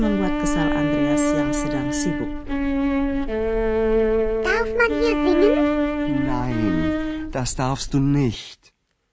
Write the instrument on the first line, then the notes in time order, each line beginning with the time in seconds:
viola
0.00 D4
2.48 C#4
3.27 A3
4.88 D4
6.49 D#4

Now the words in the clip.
membuat kesal Andreas yang sedang sibuk. Darf man hier singen? Nein, das darfst du nicht.